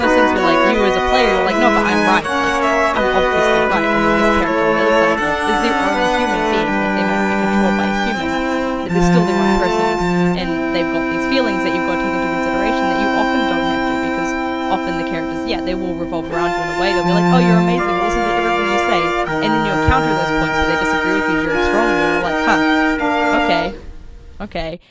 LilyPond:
<<
  \new Staff \with { instrumentName = "violin" } { \time 4/4 \tempo 4 = 81 b'8 cis''8 dis''4 e''8 gis''8 fis''8 e''8 | dis''4 e''4 cis''4 fis''4~ | fis''4 g''2. | a''2 g''2~ |
g''1~ | g''2 a''2 | f''2 g''2~ | g''4 gis''4 g''4 f''4 | }
  \new Staff \with { instrumentName = "trumpet" } { \time 4/4 fis'4 b'2 cis''4 | b'2 a'2 | b'2. c''4~ | c''1~ |
c''1~ | c''1 | d''2 ais'2~ | ais'1 | }
  \new Staff \with { instrumentName = "saxophone" } { \time 4/4 dis'8 e'8 fis'4 e'8 dis'8 cis'4 | fis'4 e'2 d'4~ | d'2. e'4 | f'2 e'2~ |
e'1~ | e'2 f'2~ | f'2 dis'2~ | dis'4 f'4 dis'4 d'4 | }
  \new Staff \with { instrumentName = "cello" } { \time 4/4 b4. ais8 gis4 ais4 | b8 a8 gis4 a4 d'8 cis'8 | b8 a8 g2 c'4 | f8 g8 a8 f8 c'2~ |
c'1~ | c'2 f'4 f4 | ais2 dis2 | dis'4 d'4 dis'4 ais4 | }
>>